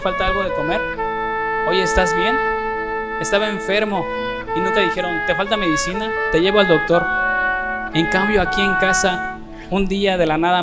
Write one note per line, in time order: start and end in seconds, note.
0.00 0.47 C#5
0.47 0.97 B4
0.97 3.94 A4
3.94 4.44 B4
4.47 4.96 A4
4.96 5.44 G#4
5.44 5.93 C#5
5.93 6.42 A4
6.44 6.91 G#4
6.91 7.90 F#4
7.92 8.42 G#4
8.43 9.42 F#4